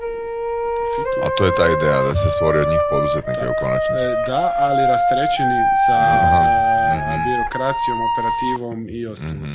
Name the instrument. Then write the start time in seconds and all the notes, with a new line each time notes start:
flute
0.00 A#4
1.05 C5
2.13 D5
3.22 D#5
4.30 F5
5.35 G5
6.94 G#5
7.51 A#5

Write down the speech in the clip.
profitu. A to je ta ideja da se stvori od njih poduzetnike u konačnici. E, Da, ali rasterećeni sa e, birokracijom, operativom i ostalo.